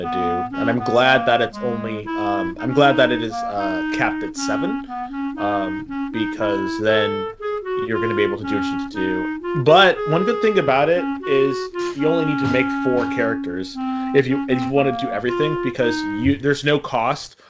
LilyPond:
\new Staff \with { instrumentName = "clarinet" } { \time 4/4 \tempo 4 = 118 b4 cis'8 b8 ais4 gis4 | e'4 dis'16 cis'16 dis'4 ais8 dis'4~ | dis'8 cis'4 b8 cis'8 dis'4 cis'8 | dis'8 e'4 a'4 gis'8 fis'8 f'8~ |
f'8 cis'4 dis'4 f'8 fis'8 gis'8~ | gis'4. cis'8 fis'4 f'8 cis'8~ | cis'2. c'4 | cis'8 c'8 ais4 f'4 dis'4 | }